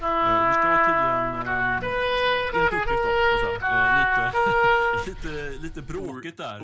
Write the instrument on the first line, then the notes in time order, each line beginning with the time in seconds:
oboe
0.00 E4
1.45 F#4
1.81 B4
2.52 A#4
2.70 G#4
2.86 A#4
3.60 F#4
4.33 A#4